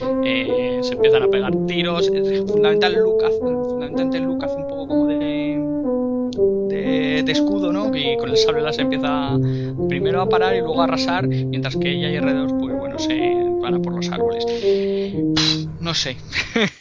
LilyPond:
\new Staff \with { instrumentName = "tuba" } { \time 4/4 \tempo 4 = 123 c'4 b4 a8 g8 f4 | g4 gis4 a4 b4 | c'4 cis'4 d'2 | b4 g4 c'4 d'4 |
c'8 ais8 a8 ais8 c'4 c4 | f8 g8 a8 ais8 c'4 c4 | f4 c'4 cis'8 dis'8 f'4 | f4 ais4 g4 dis4 | }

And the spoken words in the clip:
eh, se empiezan a pegar tiros. Fundamental Luke, fundamentalmente Luke hace un poco como de de, escudo, ¿no? Que con el sable las empieza primero a parar y luego a arrasar, mientras que ella y alrededor, pues bueno, se van a por los árboles. No sé,